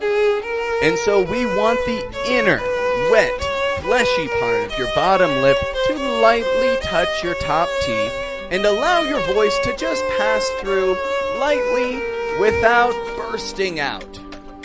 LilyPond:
\new Staff \with { instrumentName = "violin" } { \time 4/4 \tempo 4 = 141 gis'4 ais'2 b'4~ | b'4 cis''4 b'2 | cis''4 b'4 ais'4 dis''4 | cis''4. c''8 cis''4 c''4 |
dis''4 cis''2. | dis''4. cis''16 c''16 cis''4 c''4~ | c''4 cis''2 b'4 | ais'1 | }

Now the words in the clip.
And so we want the inner, wet, fleshy part of your bottom lip to lightly touch your top teeth and allow your voice to just pass through lightly without bursting out.